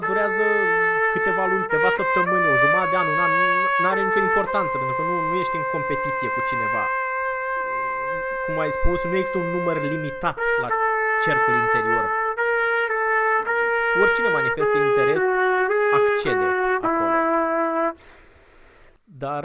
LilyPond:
\new Staff \with { instrumentName = "trumpet" } { \time 4/4 \tempo 4 = 107 a'2. ais'8 c''8 | d''4 cis''2 a'4 | c''1~ | c''1~ |
c''2~ c''8 ais'8 a'4~ | a'2 ais'4 a'4 | ais'2 gis'4 fis'4 | gis'4 fis'4 e'2 | }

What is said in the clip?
durează câteva luni, câteva săptămâni, o jumătate de an, nu are nicio importanță pentru că nu, nu ești în competiție cu cineva. Cum ai spus, nu există un număr limitat la cercul interior. Oricine manifestă interes accede acolo. Dar